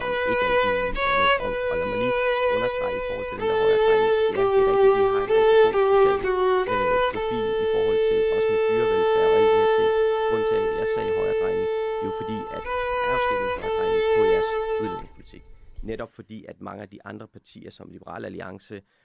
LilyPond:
\new Staff \with { instrumentName = "violin" } { \time 4/4 \tempo 4 = 128 b'2 cis''4 b'4~ | b'2.~ b'16 a'8.~ | a'4~ a'16 g'2 a'8.~ | a'16 g'4 fis'4 b'4 a'8.~ |
a'1~ | a'1~ | a'2. b'4~ | b'4 a'2. | }